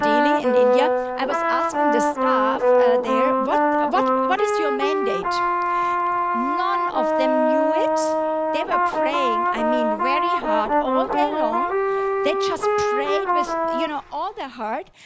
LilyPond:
\new Staff \with { instrumentName = "trombone" } { \time 4/4 \tempo 4 = 138 d'4 b2 e'4 | d'4 c'4 b4 c'4 | d'4 c'4 gis'4 g'4 | f'1 |
dis'1 | f'8 dis'8 f'4 dis'4 f'4 | dis'8 d'8 c'8 d'8 dis'8 f'8 g'4~ | g'4 gis'4 g'8 f'8 e'4 | }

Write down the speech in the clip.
Delhi, in India, I was asking the staff uh, there, what, what, what is your mandate? None of them knew it. They were praying, I mean, very hard all day long. They just prayed with, you know, all their heart.